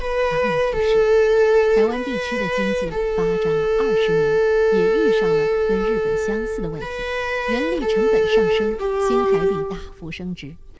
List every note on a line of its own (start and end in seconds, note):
0.00 0.73 B4
0.73 1.92 A4
1.92 2.89 B4
2.91 6.81 A4
6.81 7.78 B4
7.81 8.78 A4
8.79 9.76 G4